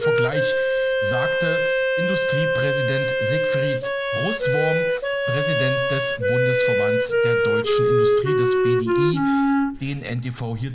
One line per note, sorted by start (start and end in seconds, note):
0.00 0.29 A#4
0.32 3.82 C5
3.82 4.40 C#5
4.40 4.98 B4
5.01 6.19 C#5
6.20 7.08 B4
7.09 7.64 A#4
7.64 8.23 G#4
8.23 8.82 F#4
8.84 9.12 F4
9.12 9.71 C#4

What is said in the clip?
Vergleich, sagte Industriepräsident Siegfried Russwurm, Präsident des Bundesverbands der deutschen Industrie des BDI, den NTV hier